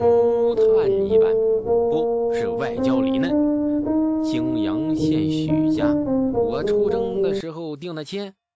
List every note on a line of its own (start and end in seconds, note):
0.00 0.55 A#3
0.55 0.82 A3
0.82 1.08 G3
1.08 1.63 A3
1.66 2.76 A#3
2.76 3.28 C4
3.28 3.83 D4
3.85 4.95 D#4
4.98 5.47 D#3
5.47 5.75 D#4
5.79 6.06 D4
6.06 6.33 C4
6.33 6.61 A#3
6.62 6.88 G#3
6.88 7.15 A#3
7.15 7.41 G3